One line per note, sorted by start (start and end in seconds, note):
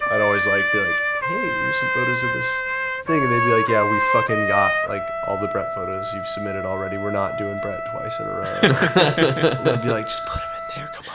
0.00 1.21 D5
1.21 3.05 C5
3.06 3.67 C#5
3.67 4.28 C5
4.28 4.87 D#5
4.87 10.99 E5